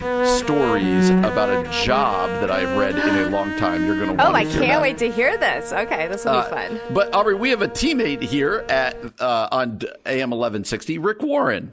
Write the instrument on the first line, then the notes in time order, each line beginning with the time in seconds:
cello
0.01 B3
0.41 A#3
0.81 F#3
1.27 B3
1.65 A#3
1.86 G#3
2.07 A#3
2.49 C4
2.90 D4
3.31 D#4
4.15 D#3
4.96 A#3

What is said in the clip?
stories about a job that I've read in a long time. You're going to want to Oh, I can't that. wait to hear this. Okay, this will Uh, be fun. But Aubrey, we have a teammate here at uh, on AM eleven sixty, Rick Warren.